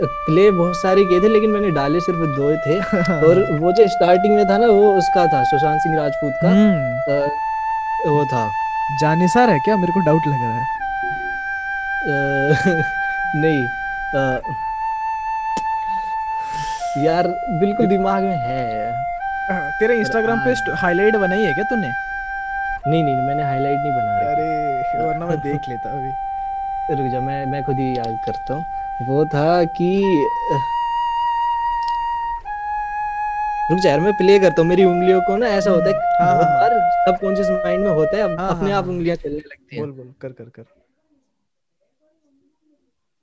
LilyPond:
\new Staff \with { instrumentName = "flute" } { \time 4/4 \tempo 4 = 50 d''2 e''4 f''4 | g''4 e''4 a''2~ | a''4 g''2. | a''2 f''2 |
g''2. f''4~ | f''4 g''2.~ | g''4 ais''2 gis''4~ | gis''4 f''8 dis''8 f''4 dis''4 | }